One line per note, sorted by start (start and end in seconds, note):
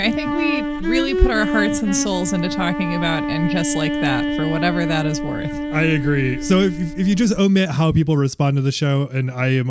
0.04 0.83 D4
0.83 1.07 E4
1.07 1.32 F#4
1.32 1.84 D4
1.84 2.10 C#4
2.11 7.37 D4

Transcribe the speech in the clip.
I think we really put our hearts and souls into talking about and just like that for whatever that is worth. I agree. So if, if you just omit how people respond to the show, and I am